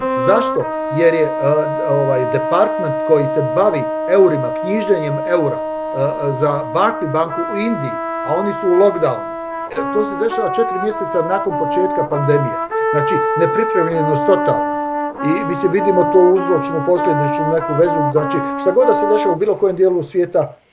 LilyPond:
\new Staff \with { instrumentName = "trombone" } { \time 4/4 \tempo 4 = 99 c'4 dis'2.~ | dis'1~ | dis'1 | e'1 |
cis'4 fis'4 e'4 d'4 | e'4 a'2 d'4~ | d'4 cis'4 d'4 cis'4 | d'4 e'8 d'8 cis'4 d'4 | }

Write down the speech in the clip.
Zašto? Jer je ovaj department koji se bavi eurima, knjiženjem eura za Barclay banku u Indiji, a oni su u lockdownu. E, to se dešava četiri mjeseca nakon početka pandemije. Znači, nepripremljenost totalna. I mislim, vidimo to uzročno posljedičnu neku vezu. Znači, šta god da se dešava u bilo kojem dijelu svijeta,